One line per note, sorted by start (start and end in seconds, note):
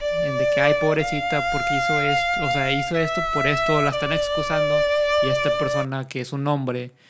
0.00 0.97 D5
0.97 2.93 F5
2.93 3.92 E5
3.92 5.85 D5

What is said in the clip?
de que, ay, pobrecita, porque hizo esto, o sea, hizo esto por esto, la están excusando, y esta persona que es un hombre,